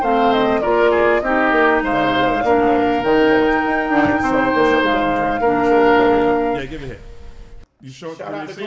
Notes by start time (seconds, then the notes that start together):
0.00 A3 C4 C5 F5
0.32 D#5
0.61 A#3 F4 A#4 D5
0.91 G#4
1.20 C4 D#4 G4 D#5
1.51 A#3
1.82 G#3 C5 F5
2.43 A#3 D4 A#4
3.02 D#3 D#4 G5
3.65 D#4
3.89 D4
4.22 C4 C5
4.53 A#3
4.82 G#3 F5
5.40 A#3 D4 A#4